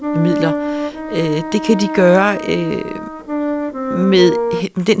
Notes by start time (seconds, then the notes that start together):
0.00 D4
0.93 D#4
3.27 D4
3.73 C4
4.16 A#3